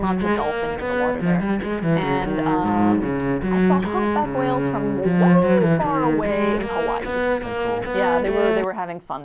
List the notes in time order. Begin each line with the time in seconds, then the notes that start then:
0.01 F#3
0.21 G#3
0.38 A#3
0.79 B3
1.21 F3
1.39 G3
1.63 G#3
1.82 E3
2.02 C#3
2.24 D#3
2.62 G#2
3.01 C#3
3.42 F#3
3.84 G#3
4.22 C#3
5.04 F3
5.43 F#3
5.61 E3
5.83 D#3
6.25 G#3
6.61 A#3
7.04 B3
7.41 A#3
7.85 B3
8.27 A3